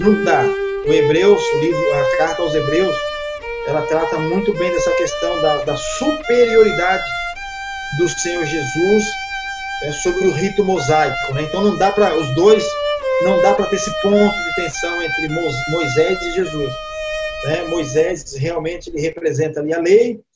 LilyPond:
\new Staff \with { instrumentName = "violin" } { \time 4/4 \tempo 4 = 106 g'4. a'8 ais'4 c''4 | d''2 ais'2 | c''4 d''4 dis''4 f''4~ | f''4 g''2.~ |
g''2. f''4 | dis''2 d''4 c''4 | dis''4 f''4 g''4 f''4~ | f''4 dis''2. | }